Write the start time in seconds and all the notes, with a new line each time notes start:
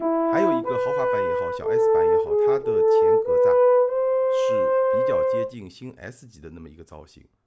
0.00 E4
0.64 B4
1.62 A4
2.26 G#4
2.63 A4
3.24 B4
3.88 C5